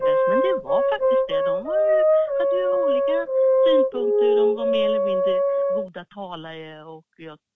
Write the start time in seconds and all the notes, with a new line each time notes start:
0.00 C5
0.66 C#5
0.99 C5
1.28 C#5
1.64 D#5
2.27 C#5
3.25 C5
3.92 G#4
4.56 C#5